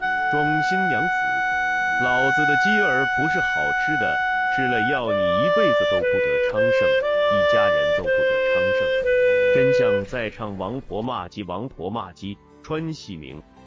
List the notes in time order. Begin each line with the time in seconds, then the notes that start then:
0.00 F#5
5.06 D5
6.01 B4
6.54 C5
7.01 D5
8.03 C5
9.03 B4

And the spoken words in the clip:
装新娘子。老子的鸡儿不是好吃的，吃了要你一辈子都不得昌盛，一家人都不得昌盛。真像在唱王婆骂鸡，王婆骂鸡，穿细明。